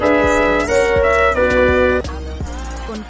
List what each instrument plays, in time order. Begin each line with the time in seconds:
0.00 tuba D4, trombone G#4, horn B4, trumpet E5
0.66 tuba C#4, trombone A#4, horn C#5, trumpet F#5
1.02 trumpet E5
1.34 tuba B3, horn F#4, trombone B4, trumpet D5